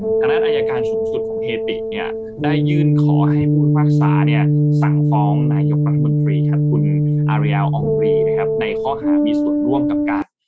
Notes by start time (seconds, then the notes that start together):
0.00 A3
2.38 D3
7.82 A3
9.01 D4